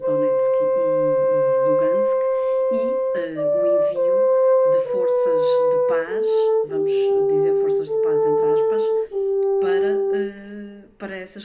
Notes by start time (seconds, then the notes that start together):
0.00 C5
3.35 D5
3.95 C5
4.85 B4
6.07 A4
6.68 G4
7.86 A4
9.11 G4